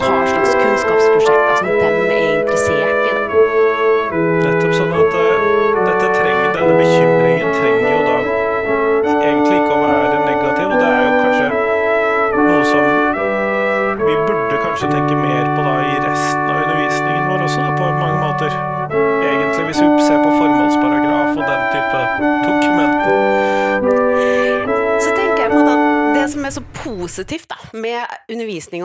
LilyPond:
<<
  \new Staff \with { instrumentName = "trumpet" } { \time 4/4 \tempo 4 = 73 c''4. d''8 e''4 d''4 | cis''4 b'4 cis''4 d''4 | e''2. fis''4~ | fis''4 g''4 e''4 d''4 |
e''4 cis''4 d''2~ | d''2. e''4 | fis''2 g''4 fis''4 | g''4 d''4 e''4 fis''4 | }
  \new Staff \with { instrumentName = "horn" } { \time 4/4 g'4 a'4 b'2 | a'4 gis'4 a'2 | gis'4 a'2.~ | a'4 b'4 a'2 |
b'4 a'2.~ | a'1~ | a'1 | b'2 a'2 | }
  \new Staff \with { instrumentName = "trombone" } { \time 4/4 e'4. f'8 e'2~ | e'2. fis'4 | b4 cis'8 d'8 e'8 cis'8 d'4~ | d'2 e'4 fis'4 |
g'4 e'4 fis'2~ | fis'2. cis'4 | d'2 e'4 d'4~ | d'4 g'4 e'4 d'4 | }
  \new Staff \with { instrumentName = "tuba" } { \time 4/4 c'8 b8 a4 gis2 | a4 e4 a8 gis8 fis4 | e4 a8 b8 cis'8 a8 d'4 | cis'4 b4 cis'4 d'4 |
g4 a4 d2~ | d2 fis4 a4 | d'2 cis'4 d'4 | g4 b4 cis'4 d'4 | }
>>